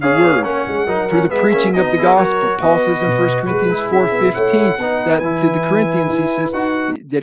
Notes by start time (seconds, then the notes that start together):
0.00 C#4 G#4 C#5 F5
0.23 B3
0.43 A#3 C#4 F#5
0.67 G#3
0.86 F#3 D#4 A#4
1.10 C#4
1.28 G#3 B3 G#4 E5
1.52 A#3 C#4
1.72 B3 D#4 F#4 D#5
1.97 E4 G#4
2.16 F#3 F#4 A#4 C#5
2.60 B3 B4 D#5
3.06 B2
3.45 G#3 G#4 B4
3.70 E4
3.91 C#4 E5
4.11 B3
4.34 A3 C#5 F#5
4.77 B3 D#4 B4
5.18 E3 E4 G#5
6.09 E4
6.52 D#4 F#4 F#5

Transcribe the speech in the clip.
the word through the preaching of the gospel. Paul says in 1 Corinthians 4:15 that to the Corinthians he says that